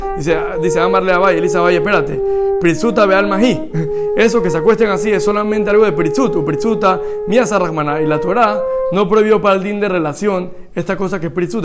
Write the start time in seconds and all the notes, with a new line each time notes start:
0.00 G4
0.26 G#4
0.53 A#4
1.07 G#4
2.11 G4
2.64 D#4
3.70 G#4
4.22 A#4
4.74 G#4
7.87 A#4
8.44 C5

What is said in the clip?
Dice, ah, dice amarle a Valle, Elisa Valle, espérate Pritzuta Bealmahi. Eso que se acuesten así es solamente algo de Pritzut. O Pritzuta Miasa Y la Torah no prohibió para el din de relación esta cosa que es Pritzut.